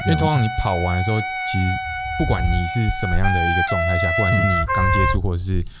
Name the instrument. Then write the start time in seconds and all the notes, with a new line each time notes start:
trumpet
0.00 F#5
3.22 G5
3.68 E5
4.67 C5